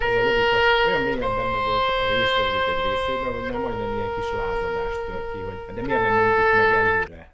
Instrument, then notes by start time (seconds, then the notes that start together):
oboe
0.00 A#4
1.21 C5
3.53 A#4
5.88 A4